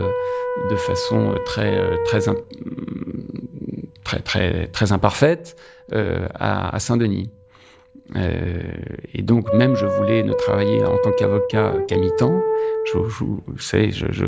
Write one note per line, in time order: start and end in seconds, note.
0.00 1.63 B4
1.64 2.46 A#4
2.46 9.44 B4
9.44 10.26 C#5
10.29 11.52 B4
11.52 11.69 A4
11.69 11.89 G4
11.91 13.15 A4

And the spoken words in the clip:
de façon euh, très, euh, très, très, très, très imparfaite euh, à, Saint-Denis. et donc, même, je voulais ne travailler en tant qu'avocat qu'à mi-temps. Je, vous savez, je,